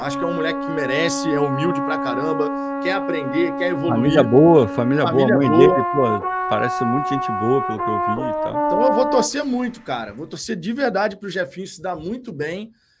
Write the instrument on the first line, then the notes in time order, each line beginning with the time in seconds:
trombone
0.00 C#4
5.42 F4
6.22 F#4
7.78 F4
8.19 D#4
8.51 D4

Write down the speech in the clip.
Acho que é um moleque que merece, é humilde pra caramba, quer aprender, quer evoluir. Família boa, família, família boa. A mãe boa. dele, pô, Parece ser muito gente boa, pelo que eu vi e tal. Então eu vou torcer muito, cara. Vou torcer de verdade para o Jefinho se dar muito bem.